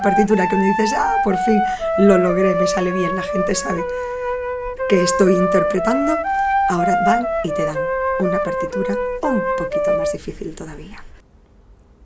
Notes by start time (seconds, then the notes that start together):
0.00 G5
0.28 A5
1.02 G5
1.28 F#5
1.78 E5
2.28 D5
2.77 C#5
3.25 D5
3.51 C#5
3.77 B4
4.78 C5
5.24 D5
5.75 E5
6.23 G5
6.76 F5
7.21 E5
7.47 D5
7.74 C5
8.22 D5
8.44 C5
8.70 B4
9.23 C5
9.70 D5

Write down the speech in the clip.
partitura que uno dices, ah, por fin lo logré, me sale bien, la gente sabe que estoy interpretando, ahora van y te dan una partitura un poquito más difícil todavía.